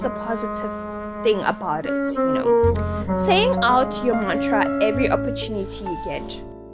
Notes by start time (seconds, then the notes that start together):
0.00 G#3
1.82 C#4
2.15 C4
2.43 A#3
2.73 G#3
3.07 F#3
3.67 G#3
4.26 C#4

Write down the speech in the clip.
the positive thing about it, you know. Saying out your mantra every opportunity you get